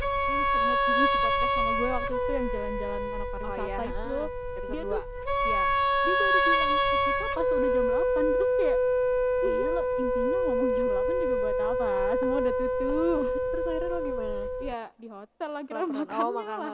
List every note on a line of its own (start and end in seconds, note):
0.00 2.11 C#5
2.11 5.25 B4
5.25 7.36 C#5
7.36 14.73 B4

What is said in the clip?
yang sering ngisi podcast sama gue waktu itu yang jalan-jalan anak pariwisata oh, iya. itu. episode dia 2 tuh ya dia baru bilang ke kita pas udah jam 8 terus kayak iya lo intinya ngomong jam 8 juga buat apa? Semua udah tutup. Terus akhirnya lo gimana? Ya di hotel lah kira makannya oh makan lah.